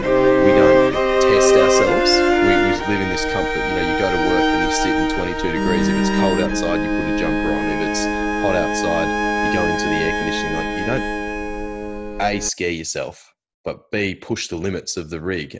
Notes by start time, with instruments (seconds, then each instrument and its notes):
0.00 cello C3, viola D#4, violin G4 C5
0.91 cello C4, viola G4, violin C5 D#5
1.85 cello D4, viola F4, violin F5
2.33 violin A#4
2.79 viola D#4, cello D#4, violin G5
5.55 cello G3, violin A#5
6.49 cello G#3, violin C5 G#5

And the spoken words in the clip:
we don't test ourselves. We, we live in this comfort. You know, you go to work and you sit in 22 degrees. If it's cold outside, you put a jumper on. If it's hot outside, you go into the air conditioning. Like, you don't A, scare yourself, but B, push the limits of the rig.